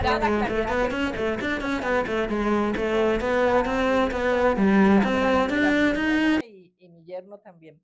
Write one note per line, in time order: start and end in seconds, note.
0.01 0.22 A3
0.22 0.45 G#3
0.48 0.67 A3
0.67 0.90 B3
0.90 1.13 C#4
1.16 1.39 A3
1.40 1.61 D4
1.61 1.82 C#4
1.82 2.05 B3
2.06 2.28 A3
2.28 2.74 G#3
2.76 3.20 A3
3.20 3.65 B3
3.65 4.11 C4
4.11 4.56 B3
4.56 5.02 G3
5.03 5.49 C4
5.49 5.95 D4
5.95 6.41 D#4